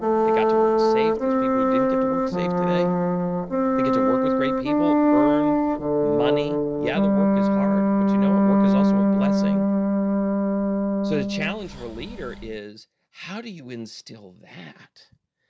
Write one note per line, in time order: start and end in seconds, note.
0.00 1.15 A3
1.19 2.31 C4
2.31 3.46 F3
3.49 4.63 C4
4.63 5.78 D4
5.78 6.93 D3
6.93 11.54 G3